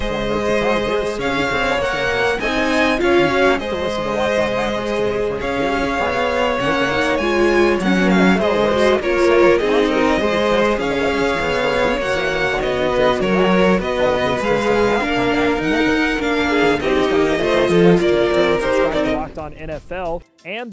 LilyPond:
<<
  \new Staff \with { instrumentName = "violin" } { \time 4/4 \tempo 4 = 100 dis''2 f''4 fis''4 | gis''4 f''4 dis''2~ | dis''4 f''2 fis''4 | gis''4 fis''8 f''8 dis''4 cis''4 |
dis''2 f''2 | fis''4 dis''4 cis''4 dis''4 | f''2 fis''4 f''4 | dis''2 d''4 c''8 d''16 dis''16 | }
  \new Staff \with { instrumentName = "violin" } { \time 4/4 c''2 cis''2 | dis''4 cis''4 c''2~ | c''4 cis''2.~ | cis''2 c''4 ais'4 |
gis'8 ais'8 c''4 cis''2~ | cis''4. b'8 ais'4 b'4~ | b'4 ais'2~ ais'8 gis'8 | g'4 c''8 a'8 ais'2 | }
  \new Staff \with { instrumentName = "viola" } { \time 4/4 gis'2. ais'4 | dis'4 f'8 fis'8 gis'2~ | gis'2. cis'8 dis'8 | f'4 cis'4 gis'8 fis'8 f'4 |
dis'4 gis'2. | fis'1 | gis'4 d'4 dis'4 d'4 | dis'4 f'2 g'8 dis'8 | }
  \new Staff \with { instrumentName = "cello" } { \time 4/4 gis2 cis'8 c'8 ais4 | c'4 cis'4 gis2~ | gis4 cis'4 b4 ais4 | gis4 fis4 gis4 ais4 |
c'4 gis4 cis'4 b4 | ais4 b4 fis4 b4 | gis4 ais4 dis'4 ais4 | c'8 ais8 a8 f8 ais8 c'8 dis'8 c'8 | }
>>